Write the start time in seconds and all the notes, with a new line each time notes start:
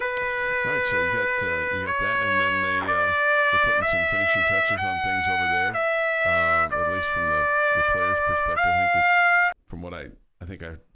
0.00 B4
1.86 C#5
2.87 D5
3.81 E5
4.77 F#5
5.73 E5
6.70 D5
8.56 F5